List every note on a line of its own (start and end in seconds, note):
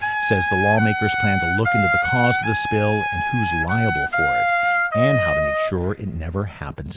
0.00 0.77 G#5
0.77 1.60 F#5
1.64 2.03 F5
2.03 2.43 F#5
2.43 3.66 G#5
3.68 4.09 F#5
4.11 4.91 F5
4.91 5.73 D#5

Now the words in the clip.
says the lawmakers plan to look into the cause of the spill and who's liable for it, and how to make sure it never happens